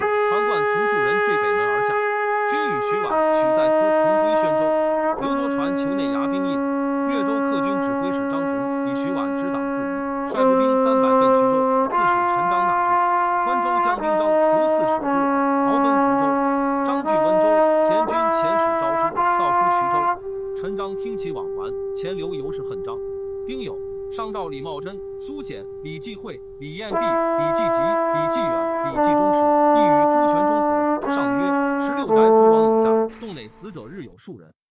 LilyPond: \new Staff \with { instrumentName = "trombone" } { \time 4/4 \tempo 4 = 58 gis'2. dis'4~ | dis'4 cis'2.~ | cis'2 c'4. f'8~ | f'4. dis'4 cis'4.~ |
cis'8 dis'4 e'4 f'4 g'8~ | g'1~ | g'2 e'2 | d'2 cis'4 a4 | }